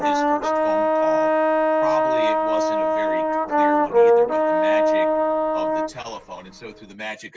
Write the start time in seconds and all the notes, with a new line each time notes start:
0.00 D4
0.42 D#4
3.48 D4
3.90 A#3
4.28 D#4